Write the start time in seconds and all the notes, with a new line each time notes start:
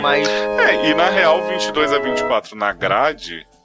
0.00 G#3 D#4 C5 G#5
1.74 C#4 E4 G#4 E5
2.03 B3 D#4